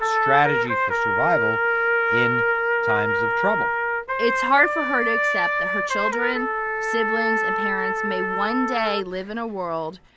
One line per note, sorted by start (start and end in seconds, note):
0.00 0.44 A4
0.44 0.67 A#4
0.69 0.89 C5
0.89 4.07 A#4
4.07 4.53 C5
4.56 5.89 D5
5.89 6.12 C5
6.12 6.34 A#4
6.34 9.07 A4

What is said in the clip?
strategy for survival in times of trouble. It's hard for her to accept that her children, siblings, and parents may one day live in a world